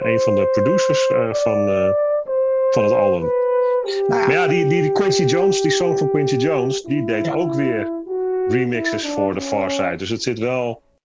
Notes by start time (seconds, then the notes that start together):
0.00 C5
1.31 D5
2.26 C5
3.20 B4
3.84 G4
6.84 E4
8.06 F#4
8.72 E4
9.02 D4
9.34 C#4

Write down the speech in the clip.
een van de producers van, van het album. Nou ja. Maar ja, die, die, die, Quincy Jones, die song van Quincy Jones, die deed Ja. ook weer remixes voor de Far Side. Dus het zit wel